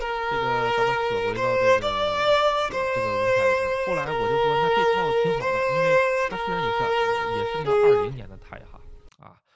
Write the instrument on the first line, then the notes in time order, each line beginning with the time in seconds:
violin
0.00 A#4
1.36 C5
1.81 D5
2.72 C5
4.05 A#4
5.40 C5
6.30 A#4
7.64 G#4